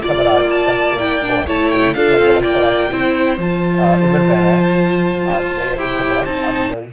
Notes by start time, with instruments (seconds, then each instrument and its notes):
0.00 cello A#3, viola F4, violin D5
0.50 violin A5
0.98 viola E4, violin G5
1.21 viola D4
1.46 cello A3, viola E4, violin C#5 A5
1.70 violin G5
1.94 cello D4, viola F4, violin A4 F5
2.18 cello C4
2.42 cello A#3, violin D5 G5
2.90 cello C4, viola E4, violin C5
3.37 cello F3, viola F4, violin A5
5.33 cello F4
5.76 cello E4, viola G4, violin G5
6.25 cello C4, viola D#4, violin A5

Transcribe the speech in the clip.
kamarád Justin Lloyd. Byli jsme v restauraci uh, Immervere, uh, kde je internet a měli